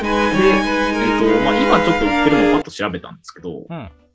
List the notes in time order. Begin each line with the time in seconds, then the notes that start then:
0.00 G#3 D#4 B4 G#5
0.33 G3 C#5
0.62 G#3 B4
0.93 A#4
1.24 B4 F5
2.01 A#3 D4 A#4
2.30 G#4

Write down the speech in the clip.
で、えっ、と、まあ、今ちょっと売ってるのをパッと調べたんですけど、うん。